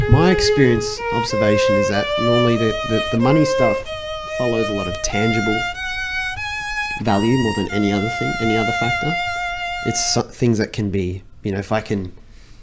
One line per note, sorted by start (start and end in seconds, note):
0.00 0.96 G#4
0.96 1.28 A#4
1.29 1.92 C5
1.92 2.55 D5
2.55 3.19 D#5
3.19 3.83 C5
3.85 5.11 D#5
5.11 5.74 F5
5.74 6.36 F#5
6.36 7.00 G#5
7.06 7.68 A#5
7.68 10.20 F5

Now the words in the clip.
My experience observation is that normally the, the, the money stuff follows a lot of tangible value more than any other thing, any other factor. It's so- things that can be, you know, if I can,